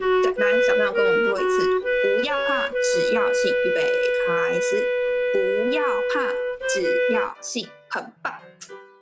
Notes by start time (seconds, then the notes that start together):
0.00 F#4
0.36 B4
0.92 A#4
1.35 F#4
1.82 B4
2.29 C#5
2.72 B4
6.60 C5
6.81 B4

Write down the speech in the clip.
来，小朋友跟我们做一次，不要怕，只要信。预备，开始，不要怕，只要信，很棒。”